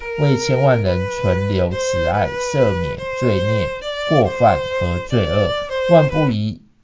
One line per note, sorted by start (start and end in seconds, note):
0.00 0.84 A#4
0.84 1.69 B4
1.71 2.12 C5
2.12 2.97 B4
2.97 3.81 C5
3.81 4.23 D5
4.24 5.08 C5
5.09 5.69 D5
5.69 6.09 C5
6.09 6.30 B4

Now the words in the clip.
为千万人存留慈爱，赦免罪孽、过犯和罪恶。万不以